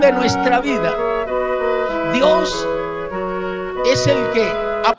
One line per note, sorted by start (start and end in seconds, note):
0.00 0.61 F#3
0.00 0.62 C#4
0.00 0.65 A#4
0.00 0.62 F#5
0.61 0.92 G#3
0.61 1.24 G#4
0.61 0.97 B4
0.61 1.26 E5
0.95 1.26 A#3
0.95 1.26 C#5
1.25 1.57 B3
1.25 1.87 F#4
1.25 3.10 B4
1.25 1.87 D#5
1.58 1.87 A#3
1.87 2.18 G#3
1.87 2.18 E4
1.87 2.18 E5
2.18 2.49 F#3
2.18 2.49 F#4
2.18 2.49 D#5
2.49 3.10 E3
2.49 3.10 G#4
2.49 3.74 C#5
3.10 3.72 F#3
3.10 4.34 F#4
3.10 3.72 A#4
3.74 4.05 B3
3.74 4.94 B4
3.74 4.32 D#5
4.06 4.37 A#3
4.32 4.94 G#3
4.32 4.94 G#4
4.32 4.94 E5